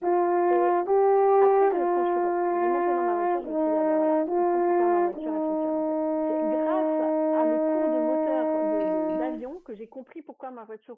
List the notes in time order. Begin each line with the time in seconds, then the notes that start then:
0.02 F4
0.86 G4
1.71 F4
3.44 D#4
4.26 F4
5.15 D#4